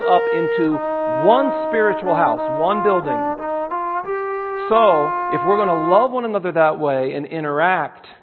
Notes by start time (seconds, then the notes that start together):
0.00 A#4
0.71 D#4
2.04 D4
2.36 D#4
2.69 F4
3.04 D4
3.38 D#4
3.70 F4
4.04 G4
4.73 F4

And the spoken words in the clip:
up into one spiritual house, one building. So, if we're going to love one another that way and interact